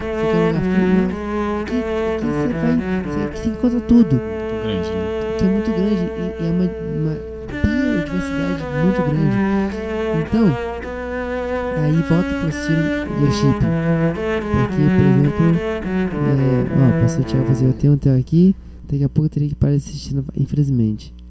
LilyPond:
\new Staff \with { instrumentName = "cello" } { \time 4/4 \tempo 4 = 108 a4 fis4 gis4 a4 | d8 e8 fis8 d8 a2~ | a1~ | a4. d'4 cis'4 b8~ |
b8 g4 a4 ais4 b8~ | b4. cis'4 d'4 gis8~ | gis8 e4 a8 gis8 fis4 gis8 | a8 fis8 d8 b,8 e4 a,4 | }